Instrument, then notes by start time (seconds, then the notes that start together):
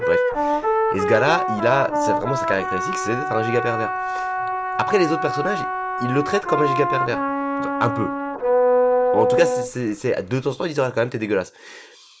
trombone
0.00 B4
0.34 D4
0.62 A4
0.97 G#4
1.26 F#4
1.57 E4
1.89 D4
2.24 E4
2.57 F#4
6.44 F4
7.09 C#4
8.39 B3